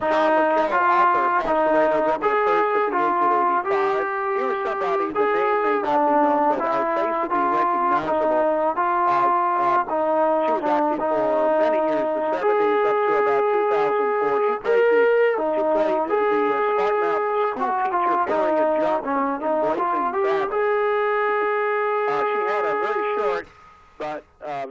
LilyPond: \new Staff \with { instrumentName = "trombone" } { \time 4/4 \tempo 4 = 82 dis'4 f'4 dis'4 gis'4 | f'4 g'2 gis'4 | d'4 e'4 f'4 dis'4 | f'4. dis'4 d'8 dis'4~ |
dis'4 gis'2. | ais'4 dis'4 gis'2 | fis'8 f'8 dis'4 cis'8 dis'8 f'8 g'8 | gis'1 | }